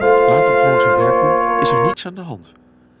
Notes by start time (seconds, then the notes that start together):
0.00 A3 F4 C5 F5
0.95 A#3 C#5
1.46 A#4